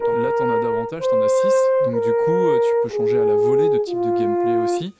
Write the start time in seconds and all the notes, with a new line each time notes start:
0.00 A#4
0.99 C5
1.93 A#4
2.90 G#4
3.87 F4